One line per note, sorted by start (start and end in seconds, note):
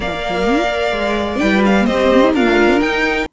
0.00 0.91 A#3
0.00 1.39 A#4
0.00 1.85 D5
0.00 1.38 F5
0.91 1.38 G#3
1.38 1.86 G3
1.38 1.87 B4
1.38 1.61 G5
1.65 1.86 F5
1.85 2.33 C4
1.85 2.35 G4
1.85 2.32 C5
1.85 2.32 D#5
2.33 2.81 D4
2.33 2.82 F4
2.33 3.26 A#4
2.33 2.80 F5
2.80 3.26 D#4
2.80 3.26 G5